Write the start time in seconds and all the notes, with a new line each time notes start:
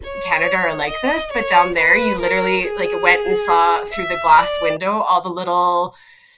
0.03 C#5
0.86 D#5
1.29 C#5
1.76 B4
2.18 A#4
2.62 G#4
3.91 E5
4.37 D5